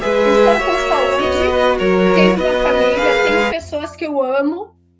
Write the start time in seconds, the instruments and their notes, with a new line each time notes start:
0.00 cello G#3, viola G#4, violin B4 E5
0.58 cello A#3, viola F#4, violin C#5
1.19 cello B3, violin D#5
1.48 violin B4
1.78 cello F#3, violin A#4 C#5
2.36 cello B3, violin B4 D#5
2.96 cello A#3, viola G#4, violin F5
3.27 cello G#3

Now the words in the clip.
estou com saúde, tenho uma família, tenho pessoas que eu amo